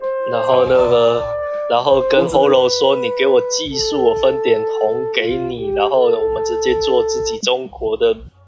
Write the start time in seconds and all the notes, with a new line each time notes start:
0.00 C5
0.75 D5
1.86 C5
2.24 B4
3.70 A4
5.18 F4
5.57 G4
5.93 A4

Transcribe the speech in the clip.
然后那个 然后跟 Holo 说：“你给我技术，我分点红给你，然后我们直接做自己中国的